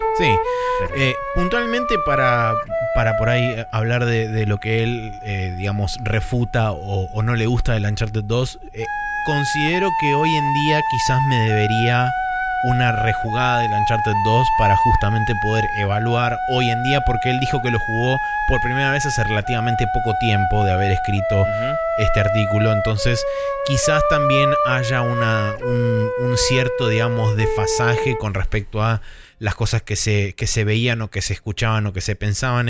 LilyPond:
\new Staff \with { instrumentName = "flute" } { \time 4/4 \tempo 4 = 68 a'8 b'8 cis''4 d''4 e''4 | fis''1~ | fis''2 gis''4 a''4~ | a''4 fis''2 gis''4 |
a''4 gis''4 fis''2 | gis''2 fis''2 | e''2 cis''4 d''4 | cis''4 b'2 a'4 | }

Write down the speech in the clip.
Sí. Pero- Eh, puntualmente para, para por ahí eh, hablar de, de lo que él, eh, digamos, refuta o, o no le gusta del Uncharted 2, eh, considero que hoy en día quizás me debería una rejugada del Uncharted 2 para justamente poder evaluar hoy en día, porque él dijo que lo jugó por primera vez hace relativamente poco tiempo de haber escrito este artículo. Entonces, quizás también haya una, un, un cierto, digamos, desfasaje con respecto a las cosas que se, que se veían o que se escuchaban o que se pensaban